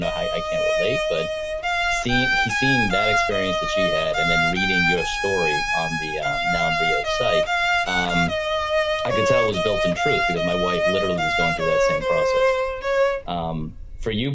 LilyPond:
\new Staff \with { instrumentName = "violin" } { \time 4/4 \tempo 4 = 145 dis''1 | f''4 g''4 gis''4 f''4 | dis''2 f''4 g''4 | gis''2. f''4~ |
f''4 dis''4 f''4 fis''8 f''8 | dis''2 cis''4 dis''4 | f''4 dis''2 f''4 | cis''4 c''2 cis''4 | }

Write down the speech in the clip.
know how I can't relate. But seeing he's seeing that experience that she had, and then reading your story on the um, Now in Rio site, um, I could tell it was built in truth because my wife literally was going through that same process. Um, for you